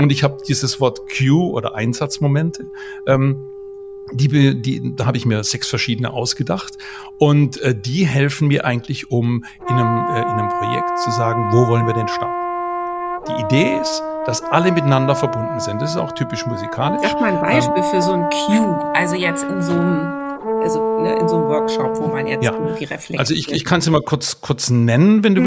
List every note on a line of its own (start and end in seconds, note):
0.00 9.60 G4
9.61 13.21 F4
13.23 14.41 D#4
14.41 16.79 E4
16.79 19.19 D4
19.19 20.39 C#4
20.43 22.83 A3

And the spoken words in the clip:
Und ich habe dieses Wort Cue oder Einsatzmomente. Ähm, die, die, da habe ich mir sechs verschiedene ausgedacht und äh, die helfen mir eigentlich, um in einem, äh, in einem Projekt zu sagen, wo wollen wir denn starten? Die Idee ist, dass alle miteinander verbunden sind. Das ist auch typisch musikalisch. Sag mal ein Beispiel ähm, für so ein Cue. Also jetzt in so einem also ne, in so einem Workshop, wo man jetzt ja. irgendwie reflektiert. Also ich, ich kann es immer kurz, kurz nennen, wenn du mhm.